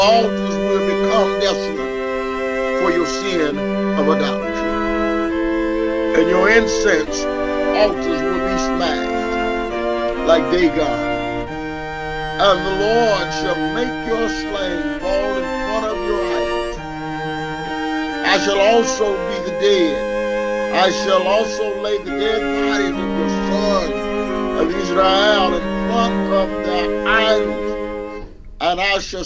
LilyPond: <<
  \new Staff \with { instrumentName = "violin" } { \time 4/4 \tempo 4 = 68 d''2 e''2 | d''4 e''4 c''2 | d''4 e''4 f''4 d''8 dis''8 | f''4 g''2.~ |
g''4 a''16 g''16 a''8 ais''4 g''4~ | g''2 gis''2~ | gis''4 f''4 dis''2 | cis''2 c''2 | }
  \new Staff \with { instrumentName = "violin" } { \time 4/4 b'2 c''2 | b'2 a'2 | g'2 f'2 | ais'1~ |
ais'4 c''4 d''4 ais'4~ | ais'4 c''2.~ | c''4 gis'4 ais'4 gis'8 fis'8 | f'4 ais'4 gis'2 | }
  \new Staff \with { instrumentName = "viola" } { \time 4/4 g'1~ | g'4 e'2. | d'4 c'2 ais8 c'8 | d'4 dis'2.~ |
dis'2 f'4 dis'4~ | dis'1~ | dis'4 cis'2 c'4 | cis'4 dis'2. | }
  \new Staff \with { instrumentName = "cello" } { \time 4/4 g2 c'2 | g4 gis4 a2 | b4 c'4 a4 ais4 | ais,4 dis2. |
dis'8 d'8 c'4 ais4 dis4 | dis'8 d'8 c'8 ais8 gis2~ | gis4 cis'4 g4 gis4 | ais8 gis8 g4 gis2 | }
>>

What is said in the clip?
altars will become desolate for your sin of idolatry, and your incense altars will be smashed like Dagon. And the Lord shall make your slain fall in front of your idols. I shall also be the dead. I shall also lay the dead bodies of your sons of Israel in front of their idols, and I shall